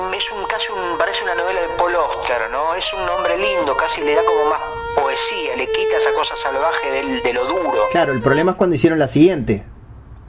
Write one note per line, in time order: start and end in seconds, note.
0.00 2.82 A#4
2.82 3.10 D#5
3.10 3.38 D5
3.38 3.67 C5
3.69 3.98 A#4
3.99 4.55 A4
4.56 5.65 A#4
5.65 6.21 A4
6.22 7.35 A#4
7.35 8.20 C5
8.20 8.49 A#4